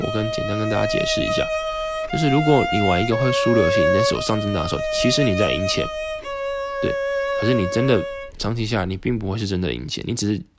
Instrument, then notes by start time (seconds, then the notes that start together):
violin
0.00 D#5
2.09 F5
3.11 C#5
4.14 D#5
6.23 C#5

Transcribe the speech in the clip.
我跟简单跟大家解释一下，就是如果你玩一个会输的游戏，你在走上震荡的时候，其实你在赢钱，对。可是你真的长期下来，你并不会是真的赢钱，你只是